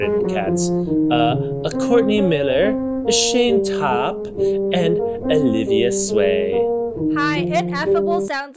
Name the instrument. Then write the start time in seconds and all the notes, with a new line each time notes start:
tuba
0.01 G#3
0.23 F#3
0.46 F3
0.86 D#3
1.29 C#3
1.72 C4
2.17 C#4
2.61 C4
3.04 A#3
3.47 G3
3.89 G#3
4.37 G3
4.77 G#3
4.98 A#3
5.23 C4
5.65 G3
6.08 G#3
6.52 A#3
6.96 D#3
7.35 F3
7.84 G3